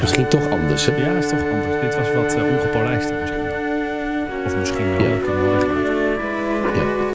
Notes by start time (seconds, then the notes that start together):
0.00 D3 D4 A4 F#5
3.35 D4
4.27 A#3 C#4 F#4
4.74 E5
5.22 B3 D4 D5
5.72 A3
6.15 G#3 E4 B4
6.70 F#4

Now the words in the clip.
misschien toch anders, hè? Ja, het is toch anders. Dit was wat uh, ongepolijster misschien wel. Of misschien wel, Ja. dat kunnen we wel weglaten. Ja.